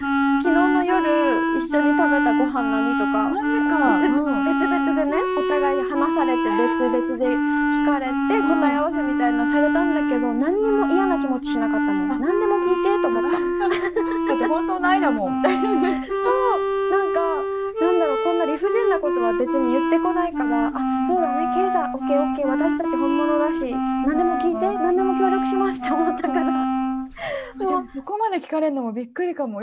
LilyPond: \new Staff \with { instrumentName = "clarinet" } { \time 4/4 \tempo 4 = 71 cis'8 d'8 e'4 d'4 cis'4 | d'4 cis'4 fis'4 e'4~ | e'8 d'4 cis'4 d'4.~ | d'8 cis'4 d'4 f'4.~ |
f'8 e'4 d'8 c'4 g'4~ | g'4 a'4 g'8 f'8 e'4 | d'8 c'8 b4 c'8 d'8 e'4 | c'8 b8 a16 b16 c'4 b8 c'4 | }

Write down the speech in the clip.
昨日の夜一緒に食べたご飯何とかマジか。別うん。別々でねお互い話されて別々で聞かれてうん。答え合わせみたいなされたんだけど、何にも嫌な気持ちしなかったもん。あ。何でも聞いてと思った。だって本当の愛だもん。みたいな。そう。なんかなんだろうこんな理不尽なことは別に言ってこないからあうん。そうだね。ケイさんオッケーオッケー。私たち本物だしうん。何でも聞いて何でも協力しますって思ったからでもここまで聞かれるのもびっくりかも。